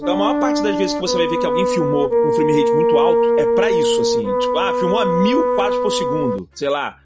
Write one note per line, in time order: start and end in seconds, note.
0.00 1.04 D4
1.04 2.08 B3
2.08 4.23 A#3
4.23 6.37 B3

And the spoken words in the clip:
Então a maior parte das vezes que você vai ver que alguém filmou com um frame rate muito alto, é para isso, assim. Tipo, ah, filmou a mil quadros por segundo, sei lá.